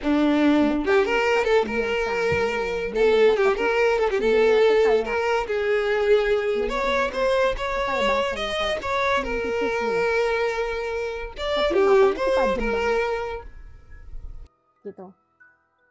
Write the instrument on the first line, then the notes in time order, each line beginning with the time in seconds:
violin
0.02 D4
0.85 G4
1.05 A#4
1.44 A4
1.66 A#4
2.95 A4
3.36 G4
3.57 A#4
3.99 A4
4.10 G4
4.20 A4
5.04 A#4
5.47 G#4
6.68 C#5
7.13 C5
7.57 C#5
8.36 D#5
8.81 C#5
9.23 A#4
11.37 D5
11.73 G4
12.16 C5
12.59 A#4